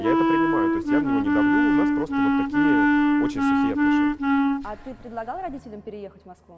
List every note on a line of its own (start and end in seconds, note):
0.00 0.83 E4
0.83 1.02 D4
1.02 1.23 C#4
1.23 2.06 D4
2.07 2.49 C#4
2.49 3.33 D4
3.33 3.73 C#4
3.73 4.15 D4
4.18 4.60 C#4